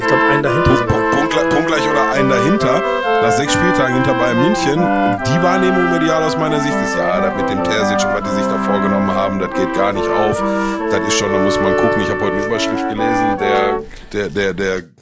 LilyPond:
<<
  \new Staff \with { instrumentName = "flute" } { \time 4/4 \tempo 4 = 139 c''4 d''4 c''4 b'4 | c''4 d''4 e''4 f''4 | g''2 a''8 g''8 f''4 | e''1 |
d''4 c''8 d''4. c''4~ | c''2. d''4~ | d''4 cis''4 d''2~ | d''4 e''8 fis''8 g''4 fis''4 | }
  \new Staff \with { instrumentName = "oboe" } { \time 4/4 a'4 b'4 a'4 gis'4 | a'4 b'4 c''2 | d''4 c''2 b'4 | g'2. a'4~ |
a'8 g'4 a'8 g'8 f'8 e'4~ | e'2 g'4 a'4 | ais'4 a'2.~ | a'2 d''4 cis''4 | }
  \new Staff \with { instrumentName = "clarinet" } { \time 4/4 e'4 f'4 e'2~ | e'4 g'2 a'4 | d'4 e'4 f'8 e'8 d'4 | c'1~ |
c'8 b8 c'4 b4 g4~ | g2 e'4 f'4 | e'2 fis'2~ | fis'4 e'4 d'4 fis'4 | }
  \new Staff \with { instrumentName = "bassoon" } { \time 4/4 a4 gis4 a4 e4 | a4 g4 c'8 b8 a4 | b4 c'4 f4 g4 | c2 c'8 b8 a8 g8 |
f8 g8 e8 f8 g4 c4~ | c2 c'8 b8 a4 | g4 a4 d2~ | d4 cis'4 b4 a4 | }
>>